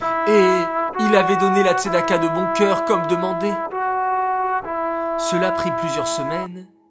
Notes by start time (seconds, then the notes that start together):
0.00 E4
0.93 F#4
1.85 E4
3.70 F#4
4.64 E4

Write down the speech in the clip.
et il avait donné la tzedaka de bon cœur comme demandé. Cela prit plusieurs semaines